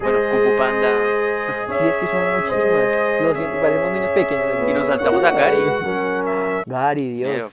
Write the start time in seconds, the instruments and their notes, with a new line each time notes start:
0.00 tuba G#3, trombone G#4, horn C5, trumpet D#5
1.67 tuba C#4, horn C#5, trumpet E5
2.48 tuba G#3, horn C5, trumpet D#5
3.34 tuba C#4, horn C#5, trumpet E5
4.58 tuba B3
4.98 tuba A#3, trombone F#4, trumpet F#5
5.39 tuba G#3, horn B4
5.83 tuba F#3, trombone C#4, horn A#4
6.25 trumpet E5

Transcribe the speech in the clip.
Bueno, Kung Fu Panda. Sí, es que son muchísimas. Lo siento, parecemos niños pequeños aquí. Y nos saltamos a Gary. Gary, Dios.